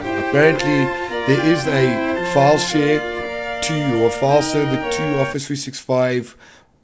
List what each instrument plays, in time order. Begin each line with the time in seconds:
0.00 tuba E4, cello G4, violin C5, trumpet G5
0.57 tuba F4, cello F4, trumpet A5
1.08 tuba A#3, violin D5, trumpet A#5
1.37 trumpet G5
1.62 tuba C4, cello E4, violin C5
2.15 tuba F3, cello F4, trumpet A5
2.68 tuba A#3, violin D5, trumpet F5
3.24 cello A#4
4.28 tuba D#4, violin D#5, trumpet G5
4.82 tuba A#3, violin C#5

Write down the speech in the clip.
Uh, apparently, there is a file share to or file server to Office 365